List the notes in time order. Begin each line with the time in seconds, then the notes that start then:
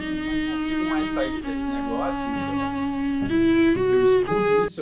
0.00 D#4
1.43 C#4
3.29 E4
3.75 F#4
4.27 G#4